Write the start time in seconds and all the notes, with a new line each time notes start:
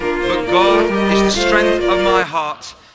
0.00 A#3 D4 F4 A#4
0.21 D#4 C5
0.43 F4 A#4 D5
0.66 A3
0.88 G3 G4 D#5
1.34 A3 F4 C5 F5
1.57 D#5
1.78 A#3 A#4 D5